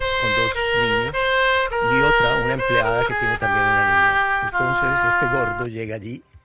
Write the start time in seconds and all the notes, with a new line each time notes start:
0.00 C5
0.55 A#4
1.13 C5
1.71 A#4
2.58 C5
2.84 A#4
3.09 G#4
3.41 G4
4.52 F4